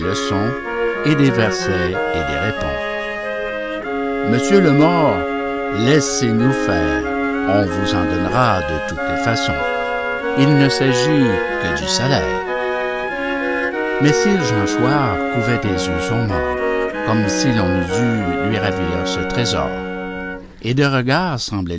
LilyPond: <<
  \new Staff \with { instrumentName = "trumpet" } { \time 4/4 \tempo 4 = 94 cis''2. f''4 | dis''2 f''2~ | f''4. fis''8 gis''4 f''8 fis''8 | gis''2 f''2 |
fis''4 gis''4. ais''4 gis''8~ | gis''4. fis''2 f''8~ | f''8 fis''4 dis''4 gis''4. | fis''8 f''8 fis''2. | }
  \new Staff \with { instrumentName = "clarinet" } { \time 4/4 gis'4 ais'4. c''8 cis''4~ | cis''4 c''4 gis'2~ | gis'1~ | gis'4 c''4 cis''2~ |
cis''4 b'4. cis''8 ais'8 dis''8~ | dis''8 cis''8 b'8 ais'4 gis'4.~ | gis'8 ais'4 fis'4 b'4. | ais'8 gis'8 ais'2. | }
  \new Staff \with { instrumentName = "cello" } { \time 4/4 f'2 fis'4 gis'4~ | gis'4. dis'8 cis'2~ | cis'2 dis'4 cis'4 | dis'4 gis'2. |
cis'8 fis'4 f'4 fis'4.~ | fis'8 f'4 fis'4 dis'4 cis'8~ | cis'4. b8 cis'8 dis'4 cis'8~ | cis'1 | }
  \new Staff \with { instrumentName = "bassoon" } { \time 4/4 cis'4 ais8 gis8 fis8 f8 dis8 cis8 | gis2 cis'2~ | cis'2 c'4 cis'4 | c'4 gis4 cis'4 b4 |
ais4 b8 ais8 gis8 fis4 b8~ | b8 cis'4 dis'8 ais8 b8 gis8 cis'8 | cis8 fis4 b8 ais8 gis8 fis8 f8 | dis8 cis8 fis2. | }
>>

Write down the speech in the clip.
leçons, et des versets et des répons. Monsieur le mort, laissez-nous faire, on vous en donnera de toutes les façons. Il ne s'agit que du salaire. Messire Jean Chouard couvait des yeux son mort, comme si l'on eût dû lui ravir ce trésor, et de regard semblait